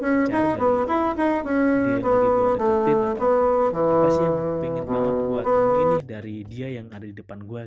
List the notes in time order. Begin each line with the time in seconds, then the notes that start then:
0.00 C#4
0.31 D#4
0.58 B3
0.86 E4
1.17 D#4
1.44 C#4
2.02 B3
2.57 A3
3.18 B3
3.72 E3
4.85 B2
5.43 B3